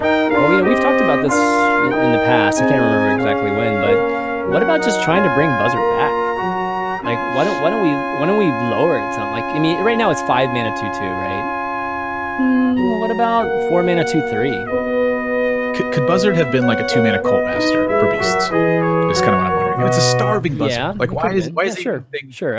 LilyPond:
<<
  \new Staff \with { instrumentName = "trumpet" } { \time 4/4 \tempo 4 = 94 g''8 f''8 dis''4 f''4 g''4 | gis''4 f''2 fis''4 | gis''4 ais''2 gis''4~ | gis''1~ |
gis''1 | ais''4 fis''2 dis''4~ | dis''4. e''8 fis''4 dis''4 | e''4 dis''8 cis''4. dis''4 | }
  \new Staff \with { instrumentName = "horn" } { \time 4/4 ais'4 c''4 ais'2 | gis'2 ais'2 | cis''1~ | cis''1~ |
cis''1~ | cis''2. b'4~ | b'2 cis''4 b'4~ | b'8 ais'8 b'4. ais'8 b'4 | }
  \new Staff \with { instrumentName = "trombone" } { \time 4/4 dis'8 f'8 g'4 f'4 dis'4~ | dis'4 cis'2~ cis'8 dis'8 | f'2 fis'4 f'4~ | f'1~ |
f'1 | fis'1~ | fis'1 | e'8 fis'8 gis'4 fis'2 | }
  \new Staff \with { instrumentName = "tuba" } { \time 4/4 dis'8 d'8 c'4 d'4 dis'4 | c'4 cis'4 ais4 fis4 | cis'4 ais4 fis4 cis'4~ | cis'1~ |
cis'1 | fis4 ais2 b4~ | b2~ b8 ais8 b8 dis'8 | gis8 fis8 e4 fis4 b,4 | }
>>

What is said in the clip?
Well, you know, we've talked about this in the past. I can't remember exactly when, but what about just trying to bring Buzzard back? Like, why don't why don't we why don't we lower it some? Like, I mean, right now it's five mana two two, right? Hmm, what about four mana two three? Could, could Buzzard have been like a two mana cult master for beasts? Is kind of what I'm wondering. And it's a starving Buzzard. Yeah, like why is why yeah, is sure thing, sure?